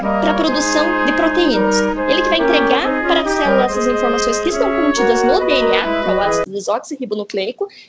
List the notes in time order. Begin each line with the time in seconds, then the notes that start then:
0.00 G3 A#3 A#4 D#5
0.25 C#5
0.45 G#3 D#4 G#4 C5
1.52 G3 A#4
1.93 G#3 G#4 C5
2.37 A#3 C#4 G4 C#5
2.80 C4 D#4 G#4 D#5
3.01 C#4 F4
3.24 D#4 G4
3.44 G3 A#4
3.67 G#3 G#4 C5
4.50 C#4 C#5 E5
4.95 A#3 F#4 F#5
5.38 B3 B4 D#5
5.59 A#3
5.81 G#3 E4 E5
6.01 F#3 F#4 D#5
6.22 E3 G#4